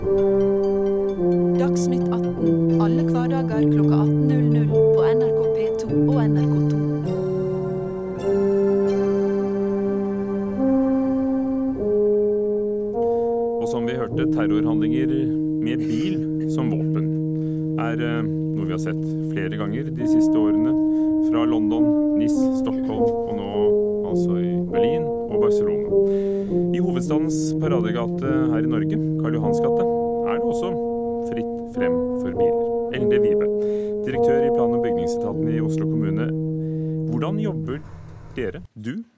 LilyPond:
\new Staff \with { instrumentName = "tuba" } { \time 4/4 \tempo 4 = 51 g4 f4 e4 d4 | a4 d4 fis4 g4~ | g4 c'4 gis4 ais4 | dis1~ |
dis4 dis'4. d'8 c'8 ais8 | gis8 f8 ais8 gis8 g8 f8 dis8 f8 | dis4 ais2 b8 ais8 | gis4 ais4 dis2 | }